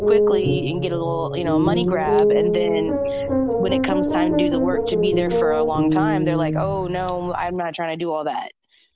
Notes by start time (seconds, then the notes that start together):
0.00 G#3
0.45 C#3
1.44 D#3
1.65 F3
1.84 F#3
2.05 G#3
2.87 C#4
3.29 C4
3.47 A#3
3.68 C4
3.87 D4
4.10 D#4
4.31 D4
4.51 C4
4.72 A#3
4.90 G#3
5.12 F3
5.30 A#3
5.74 D#3